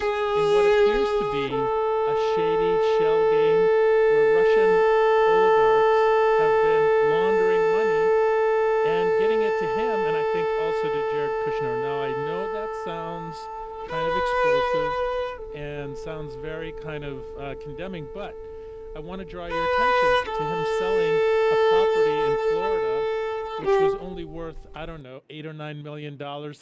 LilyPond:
\new Staff \with { instrumentName = "violin" } { \time 4/4 \tempo 4 = 80 gis'2 a'2~ | a'1~ | a'1~ | a'1~ |
a'2~ a'8 b'4.~ | b'8 a'2.~ a'8~ | a'2 b'4 a'4~ | a'2.~ a'8 g'8 | }